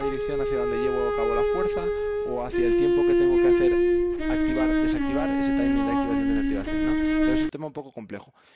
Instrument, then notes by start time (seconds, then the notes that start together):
viola
0.00 G#4
2.52 F4
4.19 D#4
4.97 C#4
6.66 D#4